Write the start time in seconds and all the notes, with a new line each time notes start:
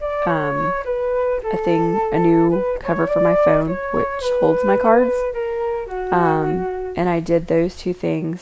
0.00 D5
0.27 C#5
0.84 B4
1.43 A4
2.50 B4
2.83 C#5
3.07 D5
3.66 C#5
4.21 B4
5.33 A#4
5.86 F#4